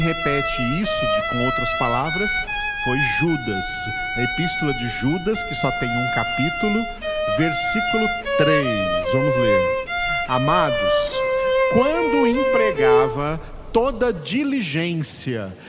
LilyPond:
\new Staff \with { instrumentName = "violin" } { \time 4/4 \tempo 4 = 146 e''2 dis''4 e''4~ | e''4 fis''4 gis''2 | fis''1~ | fis''4 f''2.~ |
f''4 dis''4 f''2 | cis''4 dis''4 c''2 | f''4 dis''4 d''4 c''4~ | c''4 ais'4 c''4 a'4 | }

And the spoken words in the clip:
repete isso de, com outras palavras foi Judas, a epístola de Judas, que só tem um capítulo, versículo 3. Vamos ler. Amados, quando empregava toda diligência